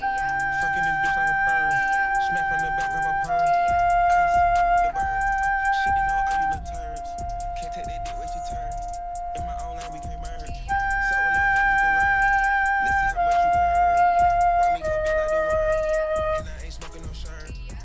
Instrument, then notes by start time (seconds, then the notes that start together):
flute
0.00 G5
3.27 F5
4.92 G5
6.57 F5
10.67 G5
13.14 F5
14.79 D#5